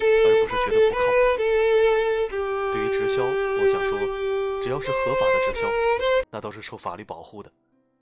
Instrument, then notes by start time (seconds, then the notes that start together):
violin
0.00 A4
0.49 B4
0.69 A4
0.93 B4
1.37 A4
2.30 G4
4.84 C5
5.54 A#4
5.99 C5